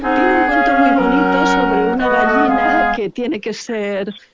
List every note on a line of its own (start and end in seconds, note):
0.00 0.49 C4
0.00 0.50 D#4
0.00 0.97 G#4
0.00 0.50 F#5
0.49 0.98 C#4
0.49 1.97 C#4
0.49 0.99 F5
0.97 1.98 F#3
0.97 1.96 A#4
0.97 1.98 F#5
1.97 2.96 B3
1.97 2.24 B3
1.97 2.48 F#4
1.97 2.47 D#5
2.24 2.47 A3
2.47 2.97 G#3
2.47 2.97 G#4
2.47 2.97 F5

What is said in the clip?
Tiene un cuento muy bonito sobre una gallina que tiene que ser